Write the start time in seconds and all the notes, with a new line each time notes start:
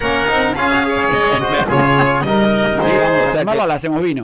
0.00 A#3 C#4 A#4 F#5
0.27 C4 D#4
0.54 C#4 F4 G#4 F5
0.71 F#4
0.84 G#4 C#5
1.11 G#3 D#5
1.39 F#4 C5
1.67 C#3 F4 G#4 C#5
2.22 G3 D#4 A#4 D#5
2.79 G#3 G#4 C5